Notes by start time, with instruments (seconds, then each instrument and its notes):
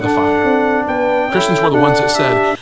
0.00 tuba D4, trombone D4, horn A4, trumpet F#5
0.43 tuba C4
0.87 tuba B3, horn B4, trumpet G5
1.28 tuba C#4, trombone E4, horn A4
1.72 trombone D4, tuba D4, trumpet F#5
2.14 horn G4, trumpet E5